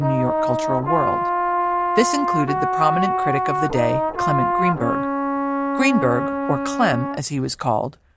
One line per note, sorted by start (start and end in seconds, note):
0.00 0.82 D#4
0.85 2.47 F4
2.47 3.70 F#4
3.72 4.13 D#4
4.14 4.76 F4
4.76 7.20 C#4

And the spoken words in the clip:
New York cultural world. This included the prominent critic of the day, Clement Greenberg. Greenberg, or Clem as he was called,